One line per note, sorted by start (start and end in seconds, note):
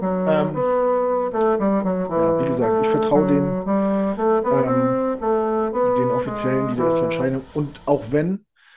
0.00 0.52 F#3
0.53 1.31 B3
1.32 1.58 A3
1.58 1.83 G3
1.83 2.08 F#3
2.08 2.59 E3
2.59 3.11 A3
3.13 3.65 F#3
3.65 4.16 G3
4.16 4.42 A3
4.43 4.65 B3
4.65 5.17 C4
5.21 5.72 A3
5.72 6.23 B3
6.24 6.76 G#3
6.76 7.28 E3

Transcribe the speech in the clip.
Ähm, ja, wie gesagt, ich vertraue den, ähm, den Offiziellen, die das zu entscheiden. Und auch wenn,